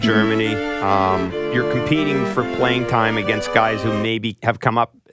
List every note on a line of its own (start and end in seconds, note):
0.00 0.43 C#4
0.00 0.43 E4
0.00 1.07 A4
0.00 0.43 E5
0.43 0.86 D4
0.43 0.85 F5
0.85 1.29 A3
0.85 1.29 C#4
0.85 1.28 E5
1.07 1.28 G4
1.29 1.96 D3
1.29 1.93 A3
1.29 1.93 F4
1.29 1.93 D5
1.93 2.37 G3
1.93 2.36 A#3
1.93 2.36 G4
1.93 2.36 E5
2.36 2.77 A3
2.36 2.79 C4
2.36 3.00 F4
2.36 2.78 F5
2.77 3.20 A#3
2.77 3.01 A#3
2.77 3.63 D5
3.00 3.22 D4
3.00 3.22 A#4
3.22 3.65 B3
3.22 3.43 G4
3.22 3.84 D5
3.43 3.64 G#4
3.63 4.06 C4
3.63 4.06 G4
3.63 4.06 D#5
3.84 4.05 C5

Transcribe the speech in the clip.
germany mm-hmm. um, you're competing for playing time against guys who maybe have come up